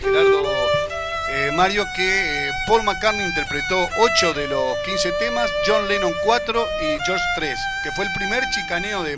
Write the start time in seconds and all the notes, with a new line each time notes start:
0.02 G4
0.43 D5
0.89 E5
1.74 F#5
3.04 G5
3.46 F#5
3.90 E5
4.34 D5
6.54 D#5
6.98 F5
7.39 G5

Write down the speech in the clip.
Gerardo eh, Mario que eh, Paul McCartney interpretó 8 de los 15 temas, John Lennon 4 y George 3, que fue el primer chicaneo de